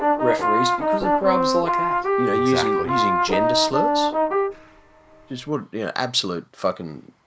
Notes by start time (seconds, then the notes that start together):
0.00 D4
0.19 D#4
0.40 F4
0.80 D#4
1.03 D4
1.22 C4
1.66 F4
2.04 G4
2.88 F4
3.31 D#4
3.72 D4
4.12 D#4
4.30 G4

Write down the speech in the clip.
referees because of grubs like that. you know, Exactly. using using gender slurs. Just what you know, absolute fucking